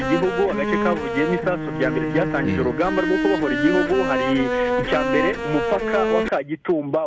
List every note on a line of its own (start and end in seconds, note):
0.00 0.23 C4
0.23 0.47 A#3
0.50 0.97 G#3
0.97 1.42 A#3
1.42 2.84 D#3
2.85 3.42 D#4
3.42 3.89 D4
3.90 4.36 C4
4.36 4.83 B3
4.86 5.33 C4
5.34 5.79 A#3
5.79 6.26 A3